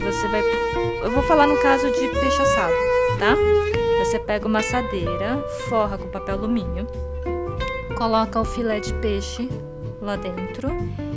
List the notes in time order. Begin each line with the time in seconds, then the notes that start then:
0.00 A#4
1.06 B4
2.13 C#5
2.65 B4
3.20 G#4
3.71 A#4
4.24 B4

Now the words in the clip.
Você vai, eu vou falar no caso de peixe assado, tá? Você pega uma assadeira, forra com papel alumínio, coloca o filé de peixe lá dentro.